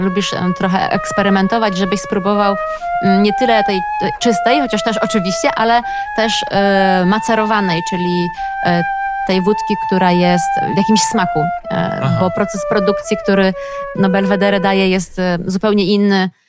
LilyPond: \new Staff \with { instrumentName = "flute" } { \time 4/4 \tempo 4 = 129 cis''2 dis''4 cis''4~ | cis''4 dis''4 f''4 g''4 | gis''4 f''4 e''2 | f''8 g''8 gis''4 g''4 a''4~ |
a''2 g''2 | a''2 g''4 a''4 | f''4 e''2 d''4 | e''8 d''8 cis''4 b'2 | }